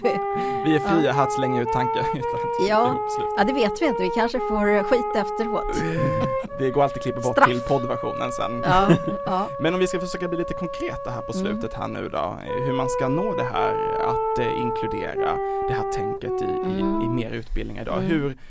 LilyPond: \new Staff \with { instrumentName = "saxophone" } { \time 4/4 \tempo 4 = 111 g'2 gis'4 a'4 | ais'4 gis'2 ais'4 | gis'2. c''4 | cis''1~ |
cis''1~ | cis''2. b'4~ | b'4 a'2. | g'2 fis'4 e'4 | }